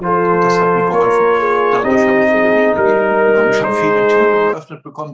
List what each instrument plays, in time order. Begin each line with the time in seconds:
0.00 tuba F3, trombone F4, horn A4, trumpet C5
0.91 tuba A#3, horn A#4, trumpet C#5
1.38 horn G#4
1.82 tuba C4, trombone D#4, horn G4, trumpet D#5
2.30 horn G#4
2.75 tuba G3, horn A#4, trumpet A#4
3.63 tuba G#3, horn G#4, trumpet C5